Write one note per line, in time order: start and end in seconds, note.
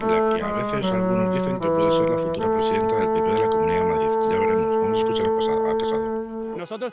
0.00 0.39 A3
0.40 0.80 G#3
0.81 1.59 F#3
1.59 2.37 E3
2.37 6.57 A3